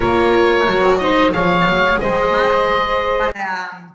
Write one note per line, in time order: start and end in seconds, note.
0.00 0.67 A#3
0.00 0.65 F4
0.00 0.99 A#4
0.00 0.97 C#5
0.67 1.33 F#3
0.67 1.01 F#4
0.97 1.32 D#4
0.97 1.33 C5
0.97 1.31 D#5
1.32 1.64 F3
1.32 3.32 G#4
1.32 2.00 C#5
1.32 1.99 F5
1.64 1.98 F#3
2.00 3.32 G#3
2.00 3.32 C5
2.00 3.32 D#5